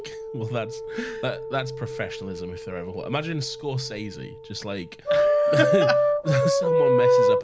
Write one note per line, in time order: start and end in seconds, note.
0.00 5.05 A4
5.05 6.22 D5
6.24 6.62 C#5
6.62 7.40 B4